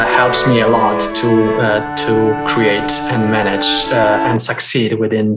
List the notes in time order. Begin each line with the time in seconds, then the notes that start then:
0.00 B3 F#4 B4 D5
0.27 A3
0.52 G#3 E4
1.09 A3 A4 C#5
1.63 D3 D4 F#5
3.31 D4
3.56 G5
3.81 C#4 E4 A5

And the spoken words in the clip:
Uh, helps me a lot to uh, to create and manage uh, and succeed within